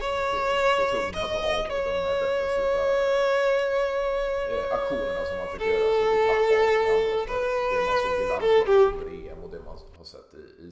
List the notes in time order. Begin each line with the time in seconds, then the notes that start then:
0.00 C#5
1.13 D#5
1.69 C#5
5.58 A4
7.27 B4
8.40 A4
8.66 G4